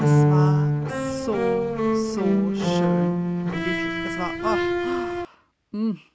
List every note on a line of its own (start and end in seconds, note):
0.00 0.87 D3
0.89 1.32 C4
1.33 1.76 A#3
1.76 2.17 A3
2.17 2.61 G3
2.62 3.49 F3
3.52 4.38 E4
4.38 5.25 F4